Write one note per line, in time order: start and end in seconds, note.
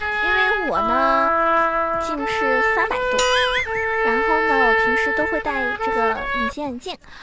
0.00 0.71 G#4
0.74 2.18 E4
2.18 2.89 A4
2.89 3.62 B4
3.65 5.44 A4
5.44 5.78 G#4
5.78 6.14 A4
6.15 6.52 C#5